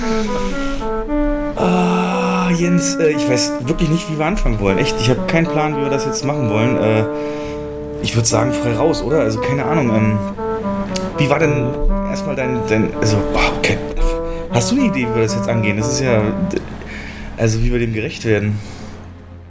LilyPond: \new Staff \with { instrumentName = "bassoon" } { \time 4/4 \tempo 4 = 116 a8 b8 cis'8 a8 d'4 a4 | b4 cis'4 d'4 gis4~ | gis4 a4 fis8 d8 a4 | d1 |
d'4. cis'8 b8 a8 g4 | a8 g8 fis8 e8 d4 g4 | a4 d2 e4 | fis8 g8 a8 g8 fis8 d8 g4 | }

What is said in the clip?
Ah, Jens, äh, ich weiß wirklich nicht, wie wir anfangen wollen. Echt, ich habe keinen Plan, wie wir das jetzt machen wollen. Äh, ich würde sagen, frei raus, oder? Also keine Ahnung. Ähm, wie war denn mhm. erstmal dein, dein, also, okay. Hast du eine Idee, wie wir das jetzt angehen? Das ist ja, also wie wir dem gerecht werden.